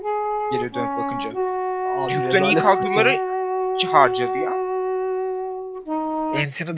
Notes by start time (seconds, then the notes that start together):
0.00 G#4
0.69 C#4
1.30 F#4
5.83 D#4